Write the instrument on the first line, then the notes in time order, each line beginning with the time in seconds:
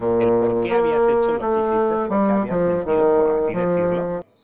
bassoon
0.00 A#2
0.69 A#3
1.41 A3
2.09 G3
2.49 F3
2.84 D#3
3.53 F3